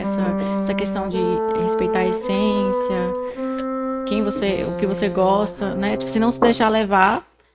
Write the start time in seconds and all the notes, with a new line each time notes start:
0.00 G3
1.11 A3
2.20 B3
3.34 C4
4.45 F3
5.55 C3